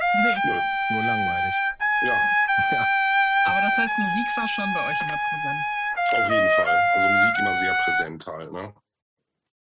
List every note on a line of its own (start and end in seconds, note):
0.00 0.35 F5
0.35 1.74 G5
1.79 2.47 G#5
2.47 3.86 G5
3.86 5.96 G#5
5.96 6.29 F5
6.29 6.64 D#5
6.65 7.34 F5
7.34 8.04 F#5